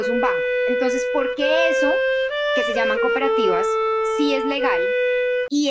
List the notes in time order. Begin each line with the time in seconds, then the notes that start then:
0.00 B4
1.38 C5
2.30 D5
2.74 C5
2.95 A#4
3.19 A4
4.57 B4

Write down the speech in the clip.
es un banco. Entonces, ¿por qué eso que se llaman cooperativas sí es legal y